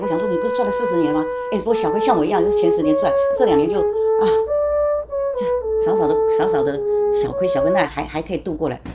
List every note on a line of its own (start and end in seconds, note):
0.01 1.68 B4
1.68 2.24 A4
2.26 2.81 G#4
2.81 3.36 C#5
3.36 3.64 A4
3.65 3.92 G#4
3.92 4.47 A4
4.47 5.03 D5
5.08 5.33 C#5
5.33 5.61 B4
5.61 6.73 A4
6.73 7.29 G#4
7.29 7.85 C#5